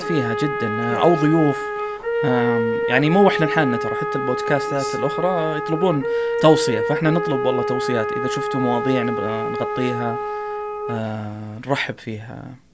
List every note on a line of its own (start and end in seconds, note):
0.00 2.00 G#4
2.02 3.02 A#4
3.03 6.00 G#4
6.00 7.00 A#4
7.03 11.03 G#4